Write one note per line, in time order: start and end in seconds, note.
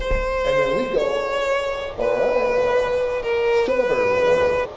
0.00 0.97 C5
0.97 1.95 C#5
2.00 3.22 B4
3.22 3.68 A#4
3.68 4.66 B4